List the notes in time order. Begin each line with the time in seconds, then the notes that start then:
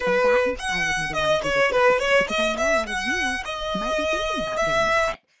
0.00 B4
0.58 F#5
1.13 D#5
1.43 C#5
1.71 B4
1.99 C#5
2.28 D#5
2.57 E5
2.86 F#5
3.44 D#5
4.57 E5